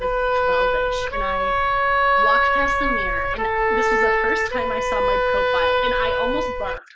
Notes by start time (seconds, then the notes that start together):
0.00 B4
1.11 C#5
3.37 A4
4.50 B4